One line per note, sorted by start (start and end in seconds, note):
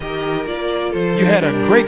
0.00 0.46 D#3
0.00 0.46 G4
0.00 0.90 A#4
0.00 0.46 D#5
0.46 0.93 A#3
0.46 1.16 F4
0.46 0.93 D5
0.90 1.40 F3
0.90 1.37 A4
0.90 1.40 C5
1.16 1.38 D#4
1.38 1.87 G3
1.38 1.84 D4
1.38 1.86 G4
1.38 1.87 A#4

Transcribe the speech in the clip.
You had a great